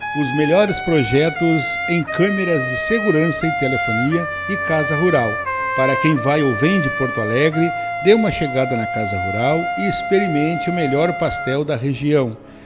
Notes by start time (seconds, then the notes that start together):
0.00 G#5
0.68 F#5
1.35 F5
2.06 D#5
3.41 F5
4.10 D5
5.45 C5
6.15 D5
7.52 F5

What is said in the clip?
os melhores projetos em câmeras de segurança e telefonia e Casa Rural para quem vai ou vem de Porto Alegre, dê uma chegada na Casa Rural e experimente o melhor pastel da região.